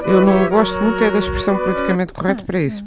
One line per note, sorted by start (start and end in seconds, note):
0.00 0.49 E3
0.00 0.27 F#4
0.00 0.26 B4
0.00 0.24 D5
0.26 0.52 G4
0.26 0.50 C#5
0.26 0.50 E5
0.49 1.47 F#3
0.49 1.96 F#4
0.49 1.47 A#4
0.49 1.47 C#5
1.47 1.71 B3
1.47 1.96 B4
1.47 1.96 D5
1.71 1.96 C#4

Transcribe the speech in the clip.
eu, eu, não gosto muito é da expressão politicamente correto ah, para isso, é.